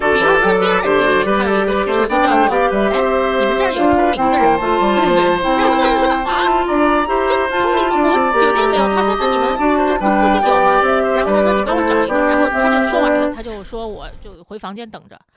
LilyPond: <<
  \new Staff \with { instrumentName = "flute" } { \time 4/4 \tempo 4 = 144 d''1~ | d''4 g''4 f''8 e''4.~ | e''4 f''4 g''4 a''4~ | a''4 g''2 a''4 |
ais''2 a''2 | ais''2 a''2 | g''2 e''4 d''4 | c''4 d''4 e''4 d''4 | }
  \new Staff \with { instrumentName = "oboe" } { \time 4/4 a'4. b'8 c''4 b'8 a'8 | b'8 c''8 d''8 c''8 d''8 b'8 c''4~ | c''4. b'8 c''2~ | c''1 |
d''4 c''2 d''4~ | d''4 dis''2 d''8 c''8 | b'4 d''4. c''8 b'4 | a'4 g'2. | }
  \new Staff \with { instrumentName = "clarinet" } { \time 4/4 fis'8 g'8 a'4 g'8 fis'8 g'4~ | g'4 d'4 g'2~ | g'4 f'4 e'4 f'4~ | f'4 e'2 f'4~ |
f'4 g'4 f'2 | g'2. fis'4 | d'4 g'2. | e'4 d'4 c'4 d'4 | }
  \new Staff \with { instrumentName = "bassoon" } { \time 4/4 d8 e8 fis4 d4 g4~ | g8 a8 b8 a8 b8 g8 c'4~ | c'4 d'4 c'8 ais8 a8 g8 | f4 c'2 f'8 e'8 |
d'4 e'4 f'8 e'8 d'8 c'8 | ais8 a8 g4 c'4 d'4 | g4 b4 c'4 g4 | a4 b4 c'4 b4 | }
>>